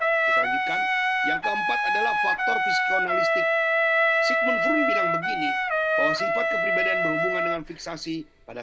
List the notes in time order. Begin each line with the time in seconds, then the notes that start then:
0.00 E5
0.43 F#5
1.42 G#5
2.38 F#5
3.08 E5
5.22 F#5
5.70 D#5
6.18 E5